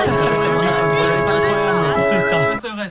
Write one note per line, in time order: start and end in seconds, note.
0.00 1.95 C#3
0.00 2.55 G#4
0.09 2.60 E4
0.09 1.94 C#5
1.94 2.59 C#4
1.94 2.58 E5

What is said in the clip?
va être on aurait pu incroyable. C'est ça. C'est